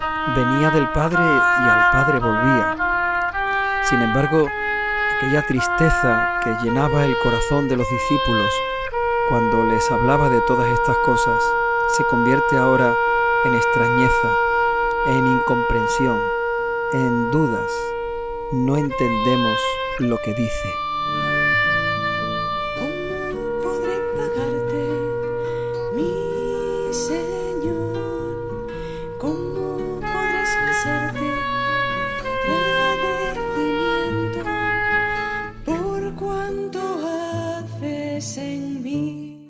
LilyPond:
\new Staff \with { instrumentName = "oboe" } { \time 4/4 \tempo 4 = 54 dis'4 f'4 dis'8 f'8 g'4 | gis'4 f'4 ais'4 c''4 | ais'1~ | ais'1~ |
ais'4 c''4 d''2~ | d''4 ais'2.~ | ais'2. gis'4 | cis''4 c''4 ais'4 gis'4 | }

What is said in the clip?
venía del Padre y al Padre volvía. Sin embargo, aquella tristeza que llenaba el corazón de los discípulos cuando les hablaba de todas estas cosas se convierte ahora en extrañeza, en incomprensión, en dudas. No entendemos lo que dice. ¿Cómo podré pagarte, mi Señor? ¿Cómo podré expresarte mi agradecimiento por cuanto haces en mí?